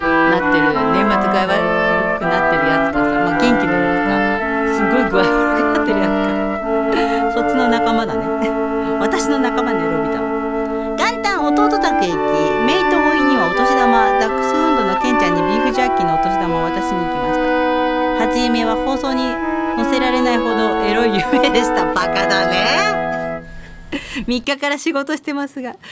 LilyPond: <<
  \new Staff \with { instrumentName = "flute" } { \time 4/4 \tempo 4 = 82 b'4 c''4 d''4 e''4 | f''2 e''4 d''4 | e''4. f''4. e''4~ | e''2.~ e''8 fis''8 |
g''8 a''2 g''4 a''8~ | a''4. g''4 fis''4.~ | fis''2 gis''2 | fis''2 e''2 | }
  \new Staff \with { instrumentName = "oboe" } { \time 4/4 g'8 fis'8 e'4 a'4 g'4 | f'8 g'8 a'4. g'8 f'4 | ais'4 a'2.~ | a'1~ |
a'8 d''2. e''8~ | e''8 d''8 c''8 b'2~ b'8~ | b'2. cis''4~ | cis''4 b'8 a'8 gis'2 | }
  \new Staff \with { instrumentName = "clarinet" } { \time 4/4 e'8 d'8 c'8 b8 a4 b8 cis'8 | d'2 cis'4 d'4~ | d'4 cis'4 d'4 cis'4~ | cis'2.~ cis'8 d'8 |
e'8 fis'2 g'4.~ | g'8 fis'4. e'4. dis'8~ | dis'2 e'2~ | e'4 dis'4 b2 | }
  \new Staff \with { instrumentName = "bassoon" } { \time 4/4 e4 a8 g8 f4 e4 | d8 e8 f8 g8 a4 ais8 a8 | g4 a4 d4 a4~ | a2.~ a8 d'8~ |
d'8 d4 d'8 c'8 b4 c'8~ | c'8 d'4 e'4 b4.~ | b2 e'8 dis'8 cis'8 b8 | a4 b4 e2 | }
>>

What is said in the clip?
なってる年末具合悪くなってるやつかさ、まあ、元気なやつかすっごい具合悪くなってるやつか。そっちの仲間だね。私の仲間ねロビタは。元旦弟宅へ行きメイとおいにはお年玉ダックスフンドのケンちゃんにビーフジャーキーのお年玉を渡しに行きました。初夢は放送に載せられないほどエロい夢でした。バカだね。3日から仕事してますが